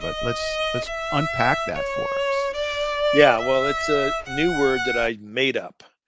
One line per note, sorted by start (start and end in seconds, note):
0.00 0.85 D#5
0.86 1.71 E5
1.74 2.54 C#5
2.54 3.38 D5
3.38 4.22 E5
4.26 5.09 F#5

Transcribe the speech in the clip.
But let's let's unpack that for us. yeah. Well, it's a new word that I made up.